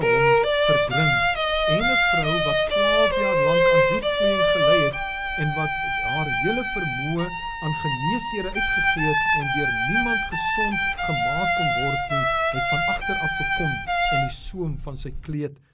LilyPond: \new Staff \with { instrumentName = "violin" } { \time 4/4 \tempo 4 = 134 ais'4 d''4 f''4 dis''4 | f''4 dis''4 d''4 c''4~ | c''4 d''2 g''4~ | g''1 |
ais''2. g''4 | a''4 g''2 a''4 | g''8 f''2~ f''8 e''4 | f''4 g''2 f''4 | }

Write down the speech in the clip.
hom verdring en 'n vrou wat 12 jaar lank aan bloedvloeiing gely het en wat haar hele vermoë aan geneesere uitgegee het en deur niemand gesond gemaak kon word nie, het van agter af gekom en die soem van sy kleed